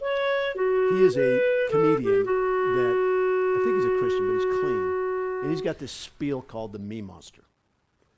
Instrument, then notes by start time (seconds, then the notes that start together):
clarinet
0.00 C#5
0.55 F#4
1.12 B4
1.70 A4
2.03 G4
2.24 F#4